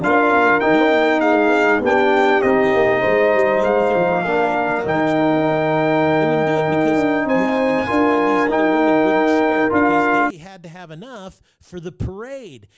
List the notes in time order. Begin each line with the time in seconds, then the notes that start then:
0.00 D4 F4 A#4 F5
0.59 D#4 G5
1.20 G#4 F5
1.79 B3 D4 G4 G5
2.42 C4 D#4 D#5
2.73 A#3
3.00 G#3 C5
3.34 G3
3.63 G#3 F5
3.95 F3
4.24 A#3 D4 A#4
4.84 D#3 D#4 G5
6.67 D#4
6.95 D4
7.24 C4 C5 G#5
7.86 D4 F4 A#4
8.48 D#4 G5
9.69 D4 F4 F5